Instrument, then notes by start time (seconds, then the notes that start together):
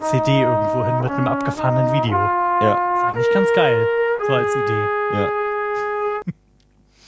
trombone
0.00 D#4
1.07 C#4
1.56 D#4
2.10 F4
3.14 A#4
4.18 G#4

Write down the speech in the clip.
CD irgendwo hin mit einem abgefahrenen Video. Ja, Ist eigentlich ganz geil. So als Idee. ja.